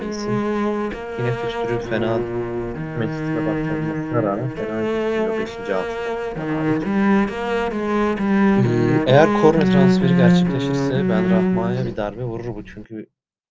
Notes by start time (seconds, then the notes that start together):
0.00 G#3
0.93 A#3
1.84 A#2
2.74 D#3
4.56 A3
5.46 A#3
6.35 D#3
6.85 G3
7.28 A#3
7.71 G#3
8.19 G3
8.66 D#3
9.07 G#3
9.55 F#3
10.01 F3
10.48 C#3
10.93 F#3